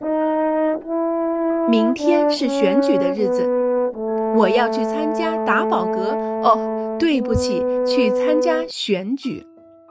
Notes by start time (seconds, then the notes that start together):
0.01 D#4
0.80 E4
1.97 D4
2.37 C#4
3.16 B3
3.93 A3
7.11 B3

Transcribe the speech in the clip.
明天是选举的日子，我要去参加打饱嗝。哦，对不起，去参加选举。